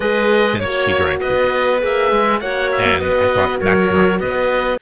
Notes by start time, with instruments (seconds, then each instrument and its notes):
0.00 cello G#3, horn G#4, clarinet B4, oboe D#5
0.59 cello A#3, horn F#4, clarinet C#5, oboe C#5
1.20 cello B3, clarinet B4, oboe D#5
1.79 cello A#3, horn G#4, oboe E5
2.11 cello G#3
2.40 cello A#3, horn F#4, clarinet C#5, oboe F#5
2.71 oboe E5
2.99 cello B3, clarinet B4, oboe D#5
3.59 cello F#3, clarinet A#4, oboe C#5
4.19 cello B3, clarinet B4, oboe D#5